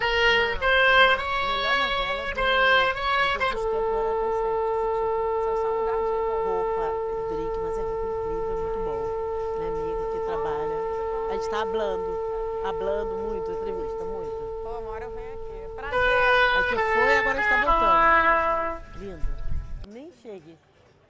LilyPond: \new Staff \with { instrumentName = "oboe" } { \time 4/4 \tempo 4 = 102 ais'4 c''4 cis''2 | c''4 cis''8. c''16 a'2~ | a'1~ | a'1~ |
a'1~ | a'1~ | a'2. b'4~ | b'8 a'4 gis'8 e'2 | }